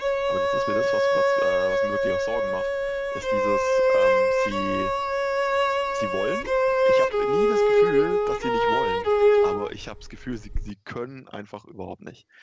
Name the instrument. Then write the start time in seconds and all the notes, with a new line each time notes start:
violin
0.00 C#5
3.22 C5
4.51 C#5
6.46 C5
7.11 G#4
8.40 A#4
9.04 G#4